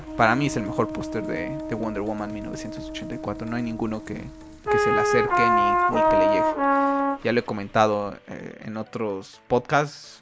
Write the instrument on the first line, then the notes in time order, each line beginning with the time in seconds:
trombone
0.00 D#4
4.66 G#4
5.30 F4
5.94 D#4
6.56 C#4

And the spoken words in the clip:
para mí es el mejor póster de, Wonder Woman 1984. No hay ninguno que, se le acerque ni, ni, que le llegue. Ya lo he comentado eh, en otros podcasts.